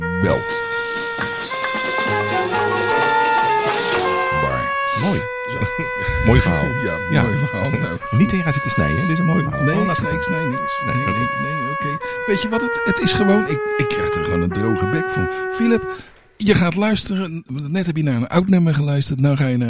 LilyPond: \new Staff \with { instrumentName = "trumpet" } { \time 4/4 \tempo 4 = 120 ais'2. c''4~ | c''4 ais'2 gis'8 ais'8 | c''4 cis''4 b'2~ | b'1 |
cis''2. d''8 cis''8 | b'4 cis''2. | b'4 ais'4 fis'4 gis'4~ | gis'4 fis'2. | }